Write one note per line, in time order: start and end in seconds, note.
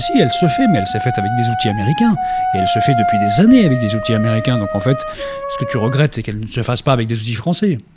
0.00 0.85 F5
0.85 1.69 F#5
1.69 2.12 G#5
2.14 2.56 F#5
2.56 3.42 F5
3.44 5.15 D#5
5.16 6.02 C#5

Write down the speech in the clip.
Si, elle se fait, mais elle s'est faite avec des outils américains. Et elle se fait depuis des années avec des outils américains. Donc en fait, ce que tu regrettes, c'est qu'elle ne se fasse pas avec des outils français.